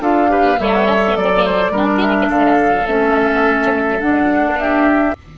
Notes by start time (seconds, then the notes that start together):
0.00 D4 F4 A4 F5
0.28 G4 B4
0.59 G3 A4 C#5 E5
1.15 F#3 D5
1.45 C5
1.70 G3 D4 A#4
2.01 E5
2.29 D3 A4 F5
2.86 A3 C#4 E5
3.99 D4 F#5
4.58 G4 E5